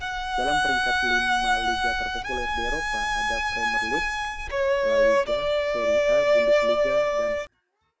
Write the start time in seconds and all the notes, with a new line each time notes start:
0.00 F#5
2.24 G#5
4.50 C#5
5.26 D5